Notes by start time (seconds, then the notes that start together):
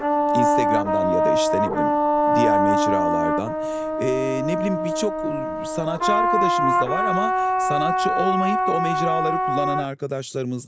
0.00 D4
0.85 D#4
1.73 D4
3.42 D#4
6.00 F4
6.86 F#4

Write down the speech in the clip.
Instagram'dan ya da işte ne bileyim diğer mecralardan. Ee, ne bileyim birçok sanatçı arkadaşımız da var ama sanatçı olmayıp da o mecraları kullanan arkadaşlarımız